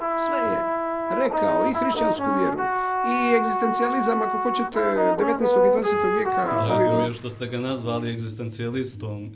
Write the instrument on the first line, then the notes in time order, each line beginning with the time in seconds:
trombone
0.00 E4
1.32 D#4
1.73 E4
1.96 D#4
2.17 C#4
2.57 F#4
4.75 E4
4.96 D#4
5.20 C#4
5.39 B3
5.82 G#4
6.24 F#4
6.46 E4
6.67 D#4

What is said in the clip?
Sve je rekao i hrišćansku vjeru i egzistencijalizam, ako hoćete, 19. i 20. vijeka... Drago mi je što ste ga nazvali egzistencijalistom.